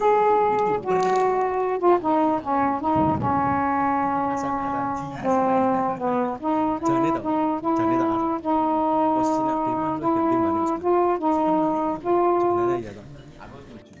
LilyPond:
\new Staff \with { instrumentName = "saxophone" } { \time 4/4 \tempo 4 = 150 gis'2 fis'2~ | fis'8 f'8 dis'4 cis'4 dis'4 | cis'1~ | cis'4 c'2 b4 |
dis'4 e'4 dis'4 e'4~ | e'4 dis'2.~ | dis'4 e'2 f'4 | dis'2 f'2 | }